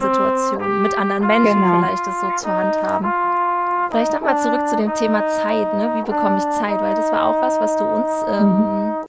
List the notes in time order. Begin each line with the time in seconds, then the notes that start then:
0.00 C4
0.60 G4
1.21 F4
2.43 D#4
3.03 F4
3.91 D#4
4.24 D4
4.85 D#4
6.10 D4
6.67 D#4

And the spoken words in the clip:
Situationen, mit anderen Menschen genau. vielleicht das so zu handhaben. Vielleicht nochmal zurück zu dem Thema Zeit, ne? Wie bekomme ich Zeit? Weil das war auch was, was du uns ähm, mhm.